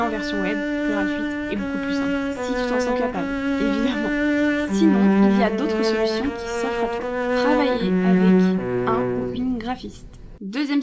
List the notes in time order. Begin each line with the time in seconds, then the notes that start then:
0.00 D4
1.58 C#4
2.36 B3
3.14 C#4
3.92 D4
4.68 G3
5.45 A3
6.26 A#3
7.01 B3
7.80 F#3
8.57 B2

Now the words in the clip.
en version web, gratuite et beaucoup plus simple. Si tu t'en sens capable, évidemment. Sinon, il y a d'autres solutions qui s'offrent à toi. Travailler avec un ou une graphiste. Deuxième